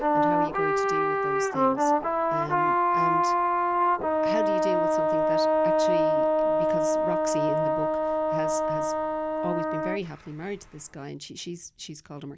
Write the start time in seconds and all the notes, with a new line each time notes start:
0.00 D4
0.53 G4
1.53 C4
1.76 D4
2.03 E4
2.50 F4
4.02 D#4